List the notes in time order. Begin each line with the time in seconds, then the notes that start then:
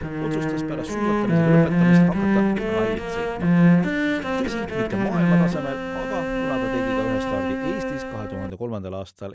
0.02 D#3
0.87 G#3
1.29 E3
1.69 F3
2.14 G3
2.58 A3
2.97 A#3
3.41 F3
3.84 D4
4.22 C4
4.47 A#3
4.69 A3
4.91 G3
5.12 F3
5.51 C4